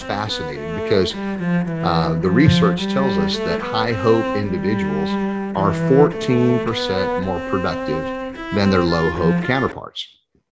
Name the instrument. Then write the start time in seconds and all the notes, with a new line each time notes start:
cello
0.00 C4
0.28 B3
0.55 A3
1.13 G3
1.39 F3
1.65 E3
2.25 F3
2.78 G3
3.32 A3
3.60 B3
3.90 C4
4.43 G3
5.55 E3
6.12 A3
6.68 B3
7.23 C4
8.35 E4
8.62 C4
8.88 F4
9.18 F3
9.42 F4